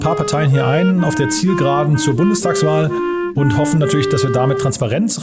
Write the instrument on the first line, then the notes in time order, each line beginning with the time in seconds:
clarinet
0.00 G#4
0.51 A#4
0.94 D#4
1.44 F4
1.89 D#4
2.15 F4
2.40 G4
2.85 F4
3.33 D4
3.79 G4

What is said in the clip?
paar Parteien hier ein auf der Zielgeraden zur Bundestagswahl und hoffen natürlich, dass wir damit Transparenz